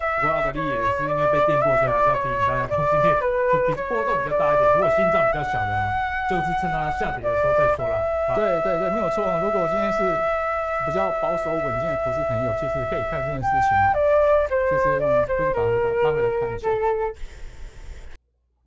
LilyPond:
\new Staff \with { instrumentName = "flute" } { \time 4/4 \tempo 4 = 112 e''4 cis''4 d''4 e''8 d''8 | cis''4 d''4 b'4 cis''4 | d''4 e''4 fis''2~ | fis''4. d''4 e''4.~ |
e''1~ | e''1~ | e''4 g''4 d''4 c''4 | d''8 c''8 ais'2 a'4 | }